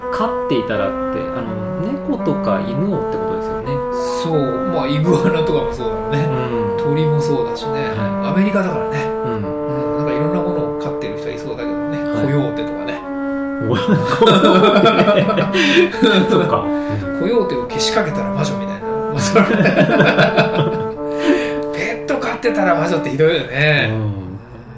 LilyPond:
\new Staff \with { instrumentName = "bassoon" } { \time 4/4 \tempo 4 = 83 b4 c'4 fis4 g4 | a4 b4 c'4 ais4 | a4 ais4. a8 g4 | a4 d2. |
d'2 cis'4 b4 | a4 g4 a4 d'8 cis'8 | b8 a8 g4 a8 g8 fis8 d8 | a4 d2 d'4 | }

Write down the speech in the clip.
飼っていたらって、あの、猫とか犬をってことですよね。そう。まあイグアナとかもそうだろううね、ん。鳥もそうだしね、アメリカだからね。うん。うん、なんかいろんなものを飼ってる人はいそうだけどね、はい。コヨーテとかね。お そうか。コヨーテをけしかけたら魔女みたいな、まあ、それペット飼ってたら魔女ってひどいようね、うん。ん。